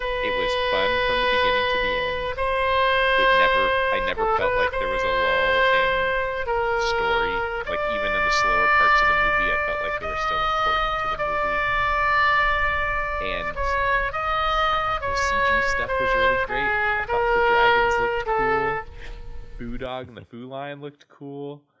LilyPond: \new Staff \with { instrumentName = "oboe" } { \time 4/4 \tempo 4 = 102 b'1 | c''2. a'8 b'8 | c''2. ais'4~ | ais'4 d''2.~ |
d''4 dis''2 d''4~ | d''2. cis''4 | dis''4. cis''4. c''4 | gis'4 ais'2 a'4 | }